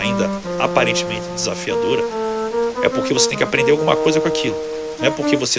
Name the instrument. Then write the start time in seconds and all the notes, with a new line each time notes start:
bassoon
0.00 G3
0.43 F3
1.68 A#3
2.09 A3
2.50 A#3
2.74 B3
2.90 C4
3.14 A#3
3.31 G#3
3.55 A#3
3.73 D#3
4.97 D#4
5.20 D4